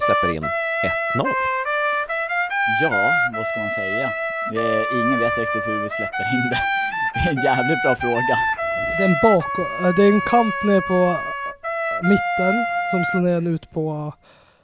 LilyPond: \new Staff \with { instrumentName = "trumpet" } { \time 4/4 \tempo 4 = 145 d''4 e''2 c''4 | d''4 e''8 f''8 g''4 f''4 | e''2. d''4~ | d''2~ d''16 e''8 fis''4 g''16~ |
g''8. a''8 g''8 fis''4. g''8 a''16~ | a''8. e''2 cis''4~ cis''16~ | cis''1 | e''4 f''2. | }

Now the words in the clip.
släpper in 1-0? Ja, vad ska man säga? Ingen vet riktigt hur vi släpper in det. Det är en jävligt bra fråga. Det är en, bak det är en kamp ner på mitten som slår ner en ut på